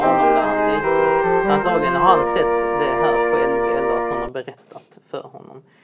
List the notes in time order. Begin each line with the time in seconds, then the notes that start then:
0.00 C4 D#4 G4 C5
0.20 A#3
0.41 G#3 G#4
0.81 E3 G4 A#4
1.22 F3 A4
1.43 G3 A#4
1.62 A3 F4 C5
1.82 F3
2.05 A#3 D5
2.25 A#4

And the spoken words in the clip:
honom, där han deltog. Så antagligen har han sett det här själv eller att någon har berättat för honom.